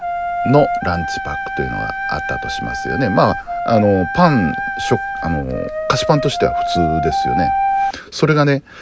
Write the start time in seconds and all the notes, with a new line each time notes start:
0.00 F5
0.79 G5
3.46 F5
3.82 G5
5.48 D#5
6.30 F5
7.09 G5